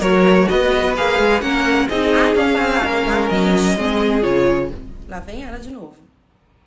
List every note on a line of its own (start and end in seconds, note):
0.00 0.47 F#3
0.00 0.95 F#4
0.00 0.47 A#4
0.00 0.48 C#5
0.48 0.98 B3
0.48 1.43 B4
0.48 0.95 D#5
0.96 1.18 A#3
0.96 1.41 G#4
0.96 1.41 F5
1.18 1.41 G#3
1.41 1.88 A#3
1.41 1.88 C#4
1.41 1.88 A#4
1.41 1.88 F#5
1.88 2.35 C4
1.88 2.37 D#4
1.88 2.82 G#4
1.88 2.35 D#5
2.35 2.58 C#4
2.35 3.78 C#4
2.35 3.29 F5
2.58 2.81 C4
2.82 3.06 A#3
2.82 3.75 A#4
3.06 3.29 G#3
3.29 3.76 F#3
3.29 4.22 D#5
3.75 4.23 G#3
3.75 4.21 C4
3.75 4.69 G#4
4.21 4.71 C#3
4.21 4.68 F4
4.21 4.69 C#5